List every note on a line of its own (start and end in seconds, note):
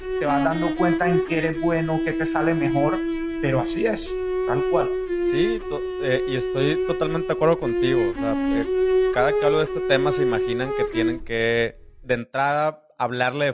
0.00 0.25 F#4
0.25 0.50 C#4
0.51 0.76 D#4
0.76 1.00 E4
1.00 1.25 F#4
1.27 1.53 D#4
1.53 4.06 E4
4.06 5.07 F#4
5.07 5.58 F4
5.61 7.62 F#4
7.62 8.13 F4
8.15 8.64 C#4
8.64 9.13 F#4
9.13 9.64 G#4
9.66 10.65 F#4
10.65 10.90 G#4
10.93 11.18 E4